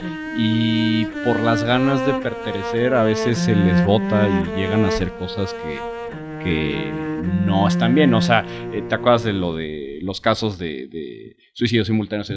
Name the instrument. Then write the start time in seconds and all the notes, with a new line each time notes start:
cello
0.00 D#4
1.12 D4
1.70 C4
2.22 A#3
2.77 A3
3.34 F3
3.89 G3
4.45 A3
5.01 A#3
6.12 D#3
7.25 F3
8.37 A#2